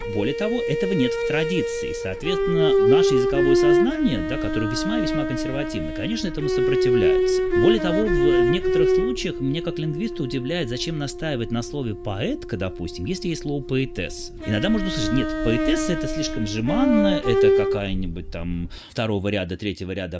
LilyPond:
\new Staff \with { instrumentName = "viola" } { \time 4/4 \tempo 4 = 108 ais'1 | g'2 f'4 dis'4~ | dis'2.~ dis'8 fis'8~ | fis'4. f'8 dis'8 f'4 fis'8~ |
fis'8 f'2.~ f'8~ | f'1~ | f'2 dis'2~ | dis'2 d'4 g'4 | }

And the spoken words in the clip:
Более того, этого нет в традиции. Соответственно, наше языковое сознание да, которые весьма и весьма консервативны, конечно, этому сопротивляются. Более того, в, в некоторых случаях мне как лингвиста удивляет, зачем настаивать на слове поэтка, допустим, если есть слово поэтесса. Иногда можно услышать, нет, поэтесса это слишком жеманно, это какая-нибудь там второго ряда, третьего ряда